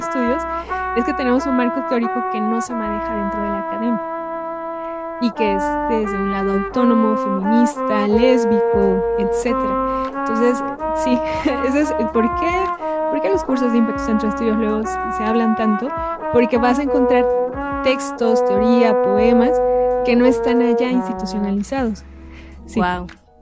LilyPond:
\new Staff \with { instrumentName = "trombone" } { \time 4/4 \tempo 4 = 89 e'4 fis'4 e'4 fis'4 | e'1 | d'4 g'4 c'4 d'8 c'8 | ais2 c'4 cis'4 |
dis'4 cis'8 dis'8 f'4 dis'4 | cis'2 fis'4. e'8 | dis'8 cis'8 b4 cis'4 b4~ | b2 ais4 fis4 | }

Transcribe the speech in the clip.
estudios, es que tenemos un marco teórico que no se maneja dentro de la academia y que es desde un lado autónomo, feminista, lésbico, etcétera. Entonces, eh, sí, eso es ¿por qué, por qué los cursos de ímpetu centro de estudios luego se hablan tanto? Porque vas a encontrar textos, teoría, poemas que no están allá institucionalizados. Wow.